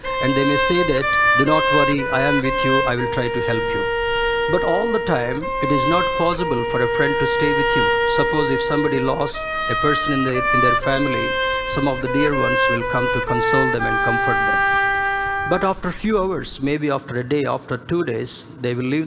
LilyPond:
\new Staff \with { instrumentName = "oboe" } { \time 4/4 \tempo 4 = 122 c''2 d''4 c''4 | b'4 c''4 ais'2~ | ais'2. c''4~ | c''4 ais'2.~ |
ais'2. dis''4~ | dis''4 d''4 c''2~ | c''8 b'8 c''4 b'4 a'4 | g'1 | }